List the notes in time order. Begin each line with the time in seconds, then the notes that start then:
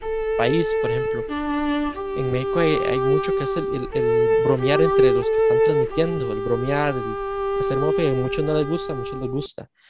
0.02 A4
1.28 D4
1.94 G4
3.92 A4
4.59 G4
5.21 A4
5.90 G4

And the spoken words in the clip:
país, por ejemplo. En México hay, mucho que es el, el, bromear entre los que están transmitiendo, el bromear, el hacer mofa, y a muchos no les gusta, a muchos les gusta.